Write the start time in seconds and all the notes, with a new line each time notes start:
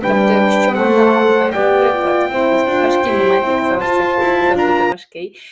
0.00 G3 D4 B4 G5
0.74 A3 A4 C5 F#5
1.51 B3 G4 D5 G5
1.93 F4
2.29 C4 E4 C5
2.66 D4 F4
3.06 E4 G4
3.41 C4 E4
3.80 F4 A5
4.20 E4
4.54 D4 A#4 A#5